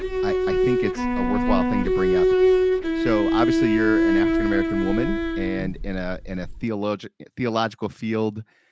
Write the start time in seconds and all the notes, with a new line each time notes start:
0.00 F#4
0.95 B3
1.85 F#4
2.83 E4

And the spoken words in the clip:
I, I think it's a worthwhile thing to bring up. So obviously, you're an African American woman, and in a in a theologi- theological field,